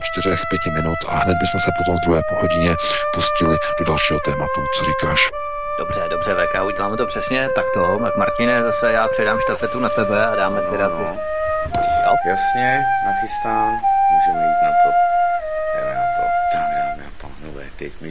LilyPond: \new Staff \with { instrumentName = "flute" } { \time 4/4 \tempo 4 = 113 e''2 f''2 | dis''4 d''2. | c''2 d''2~ | d''2 c''4 d''4~ |
d''4 c''4 d''2~ | d''4 dis''4 f''4 g''4~ | g''4 gis''4 g''4 f''4~ | f''4 dis''4 f''2 | }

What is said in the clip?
4-5 minut a hned bychom se potom v druhé hodině pustili do dalšího tématu. Co říkáš? Dobře, dobře, VK, uděláme to přesně takto. Tak Martine, zase já předám štafetu na tebe a dáme no, teda no. Jo? Jasně, nachystán, můžeme jít na to. jdeme na to. Tak dámy a pánové, teď mi